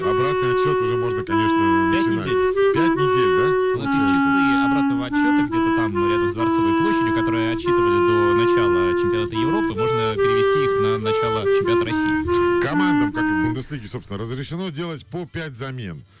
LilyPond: \new Staff \with { instrumentName = "clarinet" } { \time 4/4 \tempo 4 = 142 fis'2. e'4~ | e'4~ e'16 fis'8. g'8 e'8 fis'4~ | fis'4 cis'2. | d'4 e'4 f'4 e'4~ |
e'2 f'2~ | f'2 e'4 a'4 | g'2 a'4 g'8 f'8 | dis'4 f'4 d'4 dis'4 | }